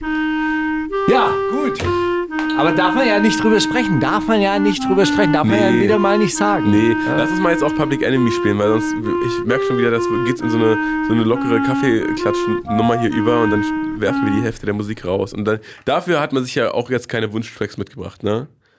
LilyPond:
\new Staff \with { instrumentName = "clarinet" } { \time 4/4 \tempo 4 = 133 dis'2 g'2 | f'4 dis'2.~ | dis'2 d'8 c'8 d'4 | dis'4 f'4 dis'2~ |
dis'2 f'4 dis'4 | f'4 g'4 f'4 dis'4~ | dis'4 cis'4. dis'8 f'4 | ais4 dis'2 cis'4 | }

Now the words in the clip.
Ja, gut. Aber darf man ja nicht drüber sprechen. Darf man ja nicht drüber sprechen. Darf man ja Nee. wieder mal nicht sagen. Nee, lass uns mal jetzt auch Public Enemy spielen, weil sonst, ich merke schon wieder, das geht in so eine, so eine lockere Kaffeeklatsch-Nummer hier über und dann werfen wir die Hälfte der Musik raus. Und dann, dafür hat man sich ja auch jetzt keine Wunschtracks mitgebracht, ne?